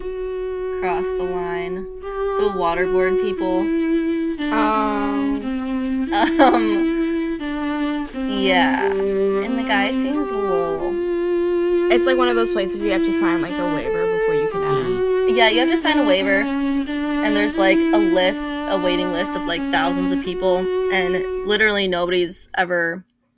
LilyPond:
\new Staff \with { instrumentName = "viola" } { \time 4/4 \tempo 4 = 89 fis'2. g'4 | fis'4 e'4. d'8 cis'4 | c'4 e'2 d'4 | c'4 g4 c'4 g'4 |
f'2. e'4 | d'8 a'4 g'8 fis'4 e'8 d'8 | cis'4 d'4 e'4 d'4~ | d'4 cis'4 fis'2 | }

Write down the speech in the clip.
cross the line. The waterboard people. Oh. Um Yeah. And the guy seems a little It's like one of those places you have to sign like a waiver before you can enter. Mm. Yeah, you have to sign a waiver and there's like a list, a waiting list of like thousands of people and literally nobody's ever